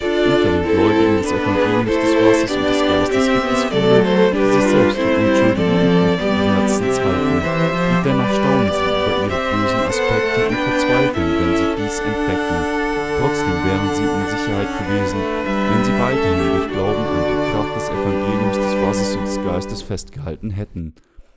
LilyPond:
<<
  \new Staff \with { instrumentName = "violin" } { \time 4/4 \tempo 4 = 97 d''4 a'4 b'4 c''4 | d''4 e''4 d''8 c''8 b'4 | c''4 d''2 e''4~ | e''4 d''2 e''4 |
fis''4 g''4 e''4 fis''4~ | fis''1~ | fis''4 e''2 d''4~ | d''4 b'2. | }
  \new Staff \with { instrumentName = "violin" } { \time 4/4 a'2~ a'8 gis'8 a'4 | g'2 a'4 g'8 f'8 | e'4 a'4 g'2 | c''4 b'4 d''4 c''4~ |
c''4 b'4 a'2~ | a'1 | b'2 a'8 g'8 fis'4~ | fis'4 g'2. | }
  \new Staff \with { instrumentName = "viola" } { \time 4/4 f'4 e'4 d'4 e'4 | d'4 c'8 b8 a4 d'4 | c'2 b4 c'4 | g'1 |
a'4 d'4 e'4 d'4~ | d'1~ | d'2 cis'4 d'4~ | d'1 | }
  \new Staff \with { instrumentName = "cello" } { \time 4/4 d'4 c'4 b4 a4 | b4 c'4 fis4 g4 | a8 g8 f4 g4 c8 d8 | e8 f8 g4 b4 c'4 |
b8 a8 b4 cis'4 d'4~ | d'4 d2 d'8 cis'8 | b8 a8 g4 a4 d4~ | d4 g2. | }
>>